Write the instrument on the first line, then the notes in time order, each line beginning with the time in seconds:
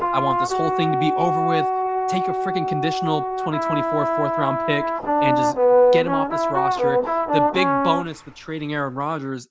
trombone
0.00 F4
0.50 F#4
3.51 E4
5.05 D4
5.55 B3
6.05 C#4
6.29 E4
6.54 F#4
6.77 B3
7.06 E4
7.28 D4
7.54 C#4